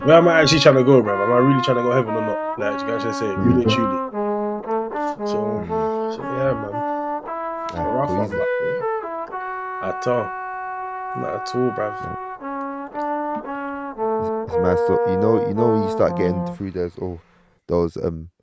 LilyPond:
\new Staff \with { instrumentName = "trombone" } { \time 4/4 \tempo 4 = 116 cis'2 f'2 | dis'4 cis'2 c'4 | gis4 a8 d'8 gis4 a4 | cis'4 d'4 e'4 d'4 |
b'4 a'8 e'8 fis'2~ | fis'1 | cis'4 d'4 cis'4 a4 | ais2 a4 f4 | }